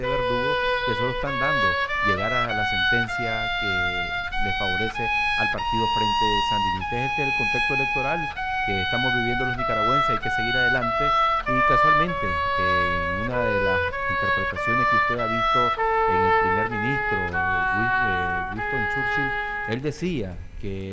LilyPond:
\new Staff \with { instrumentName = "oboe" } { \time 4/4 \tempo 4 = 97 b'2 cis''4 d''8 e''8 | fis''4 f''2 fis''4 | gis''4 ais''2 gis''4~ | gis''4. fis''2 e''8~ |
e''8 fis''4 e''4 d''4 cis''8~ | cis''4. b'4 cis''4 d''8~ | d''8 e''4 a'4. gis'4 | fis'2 gis'2 | }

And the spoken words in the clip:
de verdugo que solo están dando llegar a la sentencia que le favorece al partido Frente Sandinista. Este es el contexto electoral que estamos viviendo los nicaragüenses, hay que seguir adelante. Y casualmente en una de las interpretaciones que usted ha visto en el primer ministro eh, Winston Churchill, él decía que